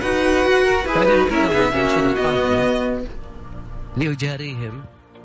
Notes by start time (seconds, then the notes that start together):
0.00 D#4 F#4 B4 F#5
0.45 F#4
0.63 A#4
0.83 E4 G#4 B4
1.05 D#4 F#4
1.29 C#4 E4 A#4 E5
1.48 B3 D#4 G#4
1.71 A#3 C#4 F#4
2.14 B3 D#5